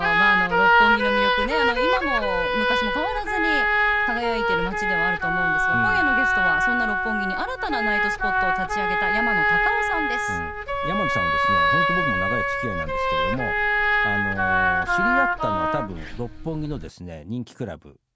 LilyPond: \new Staff \with { instrumentName = "oboe" } { \time 4/4 \tempo 4 = 121 gis'4 ais'4 b'4 ais'8 b'8 | cis''8 b'2 gis'4.~ | gis'8 ais'4 gis'4 fis'4.~ | fis'2.~ fis'8 gis'8~ |
gis'8 fis'4 gis'2~ gis'8~ | gis'4. cis''2~ cis''8~ | cis''2 c''4 gis'4~ | gis'4 fis'4 f'4 dis'4 | }